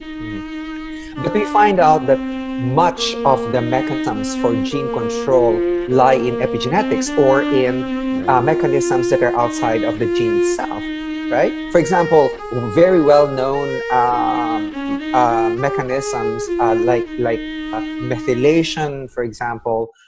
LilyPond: \new Staff \with { instrumentName = "viola" } { \time 4/4 \tempo 4 = 102 dis'2 d'4 c'4~ | c'4 ais4 dis'4 c'4 | ais4 f4 ais4. c'8 | d'4 c'4 f'2 |
dis'4 f'4 dis'2 | ais'4 gis'2 ais'4 | dis'4 cis'8 dis'8 f'8 g'8 gis'4 | f'4 dis'2. | }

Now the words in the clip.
Mm-hmm. But we find out that much of the mechanisms for gene control lie in epigenetics or in right. uh, mechanisms that are outside of the gene itself right for example very well known um, uh, mechanisms uh, like like uh, methylation for example